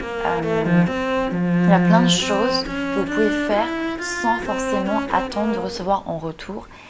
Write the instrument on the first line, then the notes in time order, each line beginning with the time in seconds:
cello
0.00 A#3
0.43 A3
0.65 F3
0.87 C4
1.31 F3
2.20 C4
2.66 C#4
3.07 D4
3.54 E4
3.98 F4
4.45 C4
4.86 C#4
5.11 C4
5.30 A#3